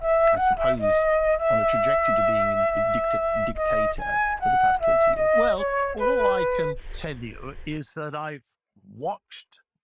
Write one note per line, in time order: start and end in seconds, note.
0.00 0.36 E5
0.36 0.56 F#5
0.56 0.76 E5
0.79 1.38 D#5
1.38 3.54 E5
3.54 3.94 D#5
3.98 4.38 G#5
4.39 4.79 F#5
4.80 5.16 E5
5.16 5.56 D#5
5.57 5.97 C#5
5.97 6.77 B4